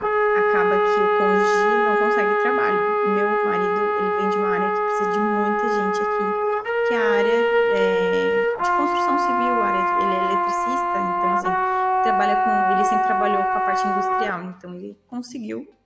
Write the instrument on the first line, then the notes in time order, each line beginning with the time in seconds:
trombone
0.01 G#4
6.65 A#4
8.58 F4
11.43 F#4